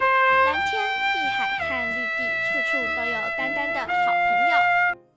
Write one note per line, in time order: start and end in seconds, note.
0.00 0.53 C5
0.53 1.59 G5
1.59 3.87 E5
3.87 4.94 F5